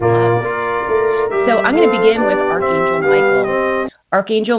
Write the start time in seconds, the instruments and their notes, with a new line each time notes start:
0.00 tuba A#2, trombone A#3, horn F4, trumpet D5
0.39 tuba A#3, trombone F4, horn A#4
0.88 tuba A3
1.30 tuba G3, trombone G4, trumpet E5
1.72 tuba A3, trombone C4, horn A4, trumpet F5
2.14 tuba B3, trombone D4, horn G4, trumpet D5
2.59 trombone C4, tuba C4, trumpet E5
3.01 tuba G3, trombone B3, trumpet F5
3.43 trombone C4, tuba C4, trumpet D#5